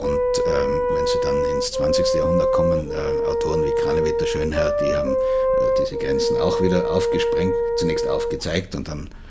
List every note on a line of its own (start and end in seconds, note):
0.00 1.68 B4
1.72 2.84 C5
2.86 4.53 A#4
4.53 5.05 D5
5.05 5.90 C5
5.92 8.43 A#4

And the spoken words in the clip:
Und ähm, wenn Sie dann ins 20. Jahrhundert kommen, äh, Autoren wie Kranewitter Schönherr, die haben äh, diese Grenzen auch wieder aufgesprengt, zunächst aufgezeigt und dann